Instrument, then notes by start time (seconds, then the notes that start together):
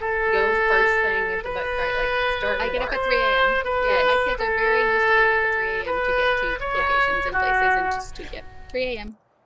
oboe
0.00 A4
1.43 B4
2.93 C5
3.64 B4
4.38 A4
5.85 B4
6.60 C#5
7.32 F#4